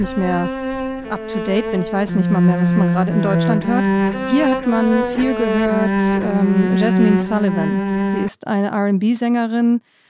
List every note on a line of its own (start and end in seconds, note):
0.02 1.03 C4
1.03 2.07 A3
2.08 3.08 F3
3.08 3.60 E3
3.64 4.12 G3
4.12 4.63 C4
4.63 5.14 B3
5.21 5.69 A3
5.69 6.21 G3
6.24 7.25 F#3
7.25 8.28 G3